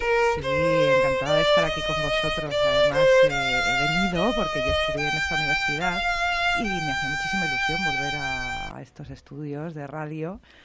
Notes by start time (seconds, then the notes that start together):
0.00 A#4
0.43 C5
1.25 D5
1.64 D#5
2.50 D5
2.93 C5
3.29 F5
4.15 D#5
4.97 G5
5.80 F5
6.63 G5